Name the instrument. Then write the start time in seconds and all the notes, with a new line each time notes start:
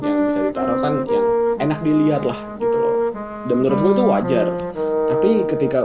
bassoon
0.00 D4
0.54 C4
1.06 A#3
1.56 G#3
2.59 A#3
3.13 G#3
3.67 G3
4.21 F3
4.73 D#3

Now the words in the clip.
yang bisa ditaruh kan yang enak dilihat lah gitu loh. Dan menurut gue itu wajar. Tapi ketika